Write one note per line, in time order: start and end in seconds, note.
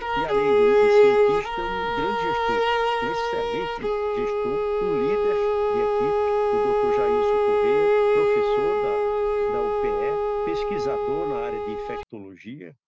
0.00 0.28 A#4
0.28 1.44 G#4
1.44 3.79 A#4
3.82 12.03 G#4